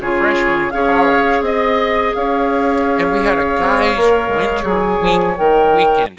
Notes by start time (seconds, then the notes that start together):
0.00 C#3 F4 G#4 C#5
0.70 C#4 G#4 C#5 F5
1.41 C4 D#5
2.14 C#4 C#5 F5
3.58 C4
3.94 A#3 A#4
4.28 G#3
4.62 F#3 G#4 G#5
5.00 F3
5.36 D#3 A#4 G5